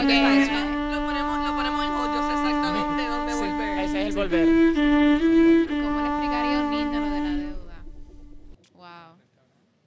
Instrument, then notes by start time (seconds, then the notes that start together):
viola
0.00 C#4
0.48 D4
4.30 E4
4.75 D4
5.20 E4
5.70 D4